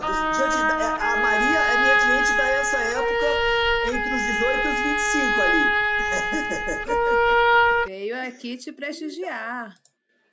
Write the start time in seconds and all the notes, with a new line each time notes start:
0.01 D#4
0.99 G#4
2.95 A#4
3.91 G#4
6.88 A#4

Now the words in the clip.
Do, diante, é, a Maria é minha cliente da essa época entre os 18 e os 25 ali. Veio aqui te prestigiar.